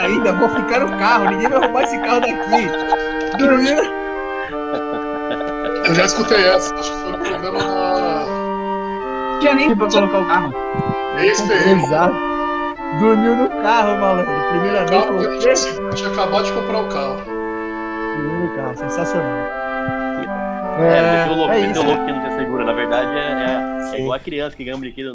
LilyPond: <<
  \new Staff \with { instrumentName = "flute" } { \time 4/4 \tempo 4 = 80 ais'2 f''4 g''4~ | g''2 fis''2~ | fis''2 g''4 ais''4 | a''4 ais''4 g''4 a''4 |
ais''4 a''8 g''8 f''4 g''8 f''8 | e''4 d''2 cis''4~ | cis''4 d''4 e''4 d''4 | g''4 fis''8 e''8 d''4 e''4 | }
  \new Staff \with { instrumentName = "oboe" } { \time 4/4 f'4 g'4 ais'2~ | ais'4. c''8 d''2~ | d''1 | dis''4 d''4 c''2 |
d''4 e''4 d''2~ | d''8 c''8 b'2 a'4~ | a'4 g'2~ g'8 a'8 | b'4 a'4. g'4. | }
  \new Staff \with { instrumentName = "clarinet" } { \time 4/4 d'4 dis'4. d'8 dis'4~ | dis'8 f'8 g'4 a'2~ | a'2 d'4 g'4~ | g'4 f'4 g'4 f'4~ |
f'4 e'4 a'4 g'4~ | g'2. e'4~ | e'4 d'4 c'4 b4 | e'8 d'8 c'4 d'4 c'4 | }
  \new Staff \with { instrumentName = "bassoon" } { \time 4/4 ais8 a8 g8 dis8 ais4 dis4~ | dis4 dis'4 d'2~ | d'2 ais8 a8 g4 | c'4 d'4 e'4 f'4 |
d'4 cis'4 d'8 c'8 b4 | c'4 g2 a4~ | a4 b4 c'4 g8 fis8 | e4 a4 b4 c'4 | }
>>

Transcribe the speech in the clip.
ainda, vou ficar no carro, ninguém vai roubar esse carro daqui. Dormindo. Eu já escutei essa, acho que foi o problema da. Tinha nem para colocar o carro. Exato. Dormiu no carro, malandro. Primeira noite. Falou, tinha, tinha acabado de comprar o carro. Dormiu no carro, sensacional. É, é meteu louco, é meteu louco que não tinha seguro. Na verdade, é, é, é igual a criança que ganha um brinquedo